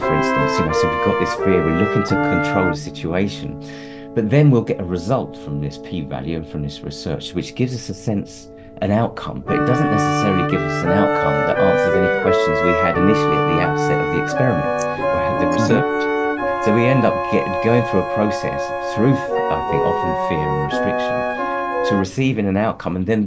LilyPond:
<<
  \new Staff \with { instrumentName = "trumpet" } { \time 4/4 \tempo 4 = 87 c''4 d''4 e''4 f''4 | e''1~ | e''1~ | e''4.~ e''16 d''4. e''8 fis''16~ |
fis''8. g''8 fis''8 e''4 d''4 fis''16~ | fis''8. gis''2 fis''4 gis''16~ | gis''1 | ais''2 gis''2 | }
  \new Staff \with { instrumentName = "horn" } { \time 4/4 g'8 a'8 ais'2 a'4~ | a'1~ | a'1~ | a'2.~ a'8. d''16~ |
d''4.~ d''16 cis''4 a'4~ a'16~ | a'8. d''4 cis''4 a'4 cis''16~ | cis''1~ | cis''8 b'8 cis''8 ais'8 dis''4 cis''8 b'8 | }
  \new Staff \with { instrumentName = "trombone" } { \time 4/4 e'4 f'4 g'4 d'4 | cis'1~ | cis'1~ | cis'4.~ cis'16 fis'4. g'8 a'16~ |
a'8. b'4 e'4 fis'4~ fis'16~ | fis'4.~ fis'16 f'4 fis'4 f'16~ | f'1 | fis'2. f'4 | }
  \new Staff \with { instrumentName = "tuba" } { \time 4/4 c'4 ais4 g4 d4 | a1~ | a1~ | a4.~ a16 d2 d'16~ |
d'16 cis'8 b8 g8 a4 d4~ d16~ | d8. cis'8 b8 cis'8 d'4. cis'16~ | cis'1 | ais8 gis8 fis4 b4 cis'4 | }
>>